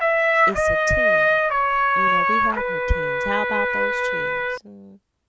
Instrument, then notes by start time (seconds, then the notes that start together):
trumpet
0.00 E5
0.55 D#5
1.50 C#5
2.56 B4